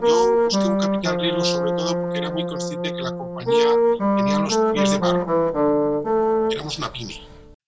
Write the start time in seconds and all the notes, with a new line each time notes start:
0.00 A#3
0.51 G3
1.02 F3
3.45 A#3
3.99 G3
4.48 A3
4.75 G3
4.99 F3
5.26 E3
5.52 D3
6.03 A3